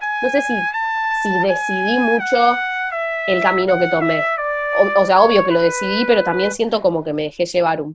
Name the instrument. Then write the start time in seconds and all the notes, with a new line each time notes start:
trumpet
0.00 G#5
0.73 A5
1.48 G#5
2.19 F#5
2.91 E5
3.67 F#5
4.01 E5
4.37 D5
5.13 C#5
5.49 B4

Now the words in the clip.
no sé si, si decidí mucho el camino que tomé. o, sea, obvio que lo decidí, pero también siento como que me dejé llevar un